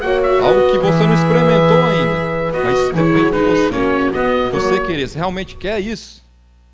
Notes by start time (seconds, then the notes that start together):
0.00 A#3 F#4 C#5 F#5
0.23 E5
0.42 B3 B4 D#5
0.82 E3 G#4 E5
2.53 B3 F#4 D#5
2.93 E3 E4 G#4 C#5
3.13 F#3
3.32 G#3 D#4 B4
3.70 A#3 C#4 F#4 C#5
4.12 B3 D#5
4.51 F#3 A#3 C#5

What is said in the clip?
algo que você não experimentou ainda. Mas isso depende de você, de você querer. Se realmente quer isso,